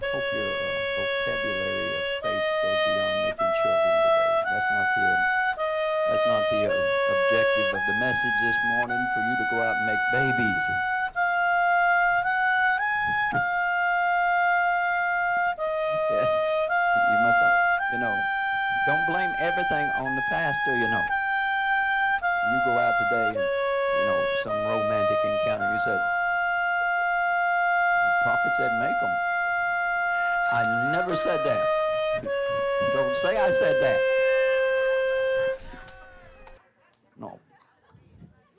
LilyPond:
\new Staff \with { instrumentName = "clarinet" } { \time 4/4 \tempo 4 = 54 cis''2 dis''4 e''4 | fis''4 dis''4 cis''4 gis''4 | fis''2 f''4 fis''8 gis''8 | f''2 dis''4 f''4 |
g''2 gis''4 g''4 | f''4 cis''4 dis''4 f''4~ | f''1 | dis''4 cis''4 c''2 | }